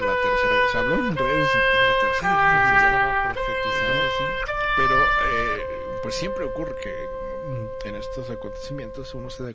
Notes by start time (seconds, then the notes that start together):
0.00 B4
1.16 C5
2.22 G4
3.35 C5
4.46 D5
5.58 C5